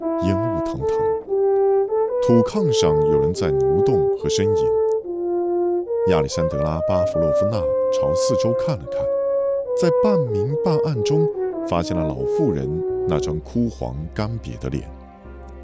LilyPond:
\new Staff \with { instrumentName = "horn" } { \time 4/4 \tempo 4 = 143 e'2 a'4 g'4~ | g'8 a'8 b'4 a'2 | g'2 a'2 | f'2 ais'4 c''8 d''8 |
dis''4 d''4 c''2~ | c''4 cis''2 b'4~ | b'8 gis'8 ais'4 gis'4 fis'8 e'8 | dis'4 gis'4 fis'2 | }